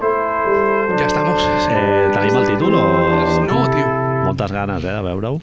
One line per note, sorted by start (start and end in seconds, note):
0.00 0.43 A3
0.00 0.88 E4
0.00 1.72 A4
0.00 1.74 C5
0.45 0.87 G3
0.87 1.74 F#3
0.87 2.62 D4
1.72 2.60 G3
1.72 4.33 G4
1.72 2.60 B4
2.60 3.47 E3
2.60 3.05 C4
2.60 3.47 C5
3.09 3.48 D4
3.47 4.37 C3
3.47 4.35 E4
3.47 4.34 A4